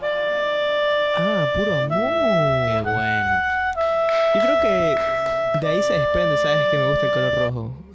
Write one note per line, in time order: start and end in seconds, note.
0.01 1.89 D5
1.89 2.83 E5
2.83 3.75 F#5
3.75 5.62 E5
5.62 7.50 D5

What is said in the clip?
Ah, puro amor. Qué buena. Yo creo que de ahí se desprende, ¿sabes? Que me gusta el color rojo.